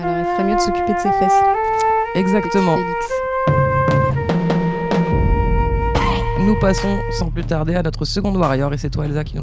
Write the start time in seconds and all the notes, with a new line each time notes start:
0.01 F4
1.03 G4
1.53 A4
2.04 A#4
3.08 C5
4.14 A#4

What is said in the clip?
alors il ferait mieux de s'occuper de ses fesses. Exactement. petit Félix. Nous passons sans plus tarder à notre seconde warrior et c'est toi Elsa qui nous